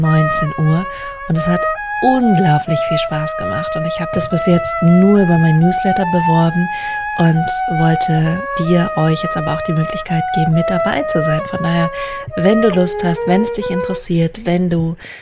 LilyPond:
\new Staff \with { instrumentName = "flute" } { \time 4/4 \tempo 4 = 137 dis''4 cis''2 dis''4 | gis''4 fis''4 e''4 dis''4~ | dis''4.~ dis''16 e''2 gis''16~ | gis''8. fis''4 a''4 gis''4~ gis''16~ |
gis''8. fis''2 cis''4 dis''16~ | dis''2. fis''4 | e''4 dis''4 cis''2 | dis''4 gis'4 ais'4 b'4 | }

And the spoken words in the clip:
19 Uhr. Und es hat unglaublich viel Spaß gemacht und ich habe das bis jetzt nur über mein Newsletter beworben und wollte dir, euch jetzt aber auch die Möglichkeit geben, mit dabei zu sein. Von daher, wenn du Lust hast, wenn es dich interessiert, wenn du